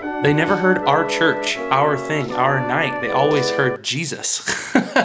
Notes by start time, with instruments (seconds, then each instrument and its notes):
0.00 tuba D4, trombone D4, horn F#4, trumpet F#5
0.77 tuba G#3, horn B4, trumpet E5
1.53 tuba A#3, trombone C#4, horn F#4
2.26 tuba B3, trombone D4, trumpet D5
3.02 tuba G#3, trombone B3, horn E4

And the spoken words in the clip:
They never heard our church, our thing, our night. They always heard Jesus.